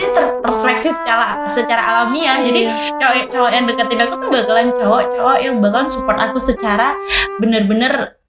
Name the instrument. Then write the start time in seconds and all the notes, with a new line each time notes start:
trombone
0.00 B3
0.45 A3
0.85 E4
1.32 D4
1.77 F4
2.19 E4
2.62 D4
3.06 C4
3.30 B3
3.49 C4
4.40 B3
5.70 C4
6.56 G4